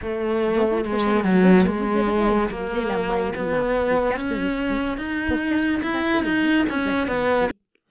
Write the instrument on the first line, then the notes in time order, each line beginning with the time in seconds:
cello
0.02 A3
0.84 G#3
1.23 F#3
1.66 G#3
2.50 A#3
3.35 B3
4.16 C#4
4.97 D#4
5.82 E4
6.23 D#4
6.69 C#4
7.07 B3